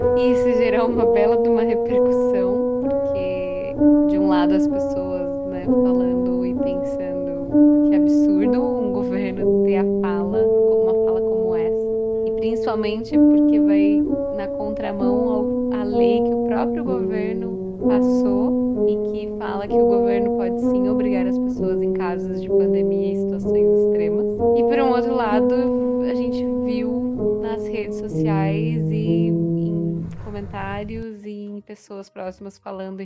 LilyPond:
\new Staff \with { instrumentName = "tuba" } { \time 4/4 \tempo 4 = 64 b4 ais4 b4 cis'4 | d'4 cis'4 b4 cis'4 | d'4 b4 g4 a4~ | a2 d'4 cis'4 |
b4 ais4 fis4 b4 | gis4 ais4 b4 fis4 | g4 gis4 ais4 b4~ | b4 gis4 dis4 e4 | }